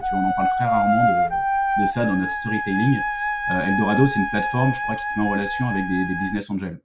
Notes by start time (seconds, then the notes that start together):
0.00 F#5
0.64 F5
1.29 G5
1.92 G#5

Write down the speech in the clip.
Tu vois, on en parle très rarement de, de ça dans notre storytelling. Euh, Eldorado, c'est une plateforme, je crois, qui te met en relation avec des, des business angels.